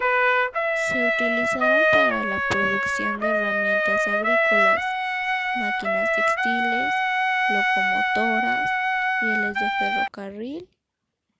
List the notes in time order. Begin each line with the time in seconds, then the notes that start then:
0.00 B4
0.54 E5
1.60 D#5
2.10 C#5
3.21 D#5
4.23 E5
4.76 F#5
5.83 E5
6.36 F#5
9.54 G5